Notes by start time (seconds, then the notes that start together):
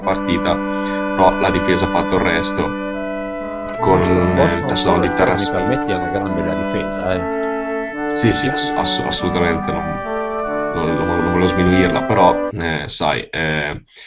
0.00 G3 D4 B4 D5
2.93 E5
3.39 G#3
3.76 A3 C#4 A4
4.18 G3
4.60 F#3 D4 F#5
5.00 E3 G4
5.42 D3 A4
5.85 F#4
6.24 G3 B4 E5
7.08 A3 C#4 A4
7.91 D3 D4 F#5
8.77 F#3
9.16 G3 B3 D5
9.60 G4
10.01 A3
10.42 D3 F#4
10.83 B3 D4 G4
11.67 C4 E5
12.10 B3 D4 D5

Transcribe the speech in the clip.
partita, però la difesa ha fatto il resto con no, il touchdown di Terra Mi permetti, è una gran bella difesa, eh. Sì, sì, ass- ass- assolutamente, non, non, non, non, volevo sminuirla, però, eh, sai, eh,